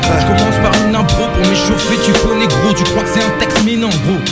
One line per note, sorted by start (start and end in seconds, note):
0.00 0.93 F3
0.00 0.91 C4
0.00 0.93 A4
0.00 0.46 F5
0.46 0.92 D#5
0.93 1.37 G3
0.93 1.38 A#3
0.93 2.28 A#4
0.93 1.83 D5
1.37 1.83 F3
1.37 1.83 D4
1.83 2.73 D#3
1.83 2.74 G4
1.83 3.62 C5
2.28 2.50 A4
2.50 2.72 G4
2.72 3.62 F3
2.72 3.20 F4
2.72 3.62 A4
3.20 3.62 D#4